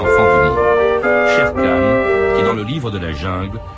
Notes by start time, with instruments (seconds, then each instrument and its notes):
0.00 tuba A3, trombone F4, horn C5, trumpet F5
0.54 tuba A#3, horn A#4, trumpet D5
0.78 trombone G4
1.01 tuba B3, trombone G#4, horn D5, trumpet F5
1.55 tuba C4, trombone G4, horn C5, trumpet E5
2.04 tuba G3, horn A#4